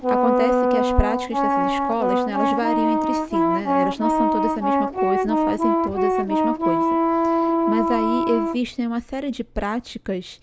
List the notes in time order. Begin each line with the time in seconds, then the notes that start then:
0.00 B3
1.28 C#4
1.97 B3
2.30 C#4
2.60 D#4
3.28 E4
3.61 C#4
3.97 D#4
4.57 C#4
4.92 F#4
5.25 D#4
5.56 E4
5.92 F#4
6.25 D#4
6.57 E4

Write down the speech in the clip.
Acontece que as práticas dessas escolas, né, elas variam entre si, né? Elas não são todas a mesma coisa, não fazem todas a mesma coisa. Mas aí existem uma série de práticas